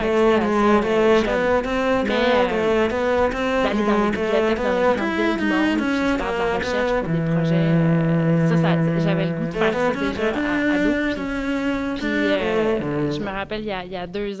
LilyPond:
\new Staff \with { instrumentName = "cello" } { \time 4/4 \tempo 4 = 145 a4 gis4 a4 b4 | c'4 b4 a4 b4 | c'4 gis4 a4 b4 | e'4 dis'4 cis'4 ais4 |
b4 e2.~ | e2. a8 b8 | cis'8 a8 d'2 cis'4~ | cis'4 d'4 a4 d4 | }